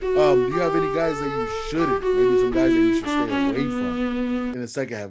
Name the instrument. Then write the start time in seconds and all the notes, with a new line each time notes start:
viola
0.01 F#4
0.51 G4
1.01 A4
1.78 G4
2.01 F#4
2.52 E4
3.04 D4
3.28 C#4
3.53 B3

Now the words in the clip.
Um, do you have any guys that you shouldn't? Maybe some guys that you should stay away from in the second half.